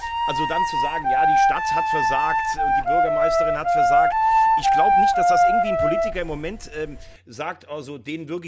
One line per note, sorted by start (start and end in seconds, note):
0.00 1.03 A#5
1.03 1.52 G5
1.52 2.55 A5
2.56 2.82 G5
2.85 3.05 F5
3.05 3.56 E5
3.63 4.10 F5
4.10 4.61 A5
4.62 5.13 G5
5.13 5.63 F5
5.63 6.15 E5